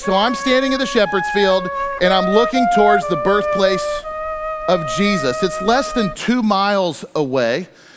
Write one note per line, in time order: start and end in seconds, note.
0.01 1.02 C#5
1.03 1.50 G#5
1.50 2.00 C#5
2.01 2.52 D#5
2.53 3.01 F5
3.01 4.02 D5
4.02 6.16 D#5